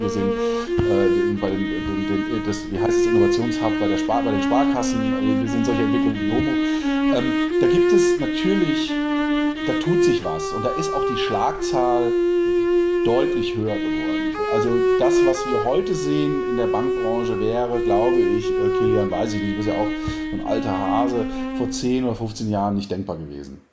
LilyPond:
\new Staff \with { instrumentName = "viola" } { \time 4/4 \tempo 4 = 88 ais4 f'4 dis'2 | f'4 dis'4 cis'4 c'4 | cis'4 dis'4 cis'8 dis'8 f'4 | dis'4 d'4 dis'8 f'8 g'4~ |
g'4 f'2. | dis'4 gis'8 fis'8 f'8 gis'8 fis'4~ | fis'2 f'4 fis'4 | dis'2 cis'4 c'4 | }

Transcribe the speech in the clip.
Wir sehen äh, bei den, den, den, das, wie heißt es, Innovationshub bei, der Spar, bei den Sparkassen. Wir sehen solche Entwicklungen wie Jomo. Ähm, da gibt es natürlich, da tut sich was. Und da ist auch die Schlagzahl mhm deutlich höher geworden. Also das, was wir heute sehen in der Bankbranche, wäre, glaube ich, äh, Kilian, weiß ich nicht, du bist ja auch so ein alter Hase, vor 10 oder 15 Jahren nicht denkbar gewesen.